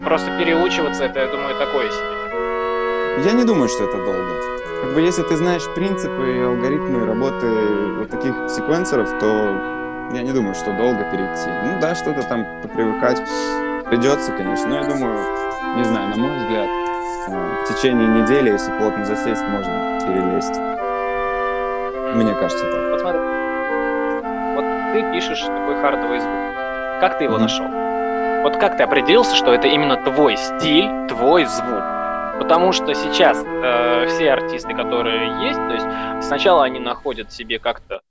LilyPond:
<<
  \new Staff \with { instrumentName = "flute" } { \time 4/4 \tempo 4 = 52 fis''4 e''2 dis''4 | cis''2. b'4~ | b'4 e''2.~ | e''8 g''16 e''16 g''4 a''4 g''4~ |
g''4 f''2 e''8 d''8 | c''4 f''2 e''4 | f''4 g''8 f''8 e''4. d''8 | c''4 b'4 a'2 | }
  \new Staff \with { instrumentName = "oboe" } { \time 4/4 ais'4 b'4 cis''4 b'4~ | b'2 ais'4 fis'4~ | fis'4 gis'2 a'4 | g'4 c''2 cis''8 d''8 |
e''2 d''4 c''4 | g'4 a'4 g'2 | a'4 g'2 e'4~ | e'8 fis'8 gis'4 e'2 | }
  \new Staff \with { instrumentName = "clarinet" } { \time 4/4 cis'4 gis'4 fis'2 | gis'4 fis'4. e'8 dis'4~ | dis'4 b2 c'8 d'8 | e'8 f'8 g'8 e'8 f'4 g'8 f'8 |
e'8 d'8 c'4 g'4. f'8 | e'8 d'8 c'4 d'4 c'4~ | c'4 d'4 c'4 b4 | c'8 d'8 e'4 c'2 | }
  \new Staff \with { instrumentName = "bassoon" } { \time 4/4 fis4 gis4 ais4 b4 | e4 fis2 b,4~ | b,4 e2 a8 b8 | c'8 d'8 e'8 c'8 f'4 e'8 d'8 |
c'4 a4 b4 c'4~ | c'8 ais8 a4 b4 c'4 | a4 b4 c'4 gis4 | a4 e4 a,2 | }
>>